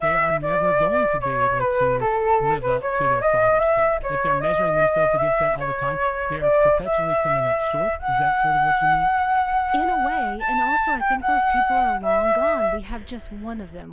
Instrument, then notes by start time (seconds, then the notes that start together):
flute
0.00 E5
0.41 D5
1.21 C#5
1.59 B4
2.00 A4
2.61 B4
2.81 C#5
3.21 D#5
3.59 E5
4.02 C#5
4.41 D#5
5.17 E5
5.59 C#5
6.40 D5
6.84 E5
7.99 F#5
10.39 A5
10.99 G5
11.21 F#5
12.02 E5